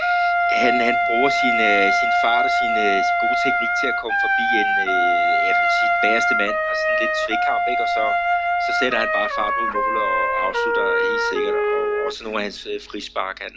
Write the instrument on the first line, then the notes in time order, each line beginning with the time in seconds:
trumpet
0.00 F5
4.08 G5
4.86 F5
6.47 D#5
7.30 F5
8.90 D#5
9.30 C#5
9.73 C5
10.53 A#4
11.34 G#4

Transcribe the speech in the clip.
han, han bruger sin, øh, sin fart og sin, øh, sin gode teknik til at komme forbi en, uh, ja, sin bæreste mand, og sådan lidt svækkamp, ikke? og så, så sætter han bare fart mod målet og afslutter helt sikkert, og også nogle af hans øh, frispark, han,